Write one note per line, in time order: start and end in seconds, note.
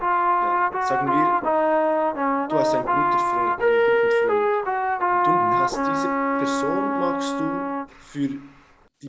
0.00 0.71 F4
0.72 1.06 F#4
1.06 1.42 F4
1.44 2.15 D#4
2.15 2.48 C#4
2.48 2.84 D#4
2.86 3.58 F4
3.60 4.28 A#4
4.28 4.64 G#4
4.65 5.00 F#4
5.00 5.71 F4
5.74 7.88 C#4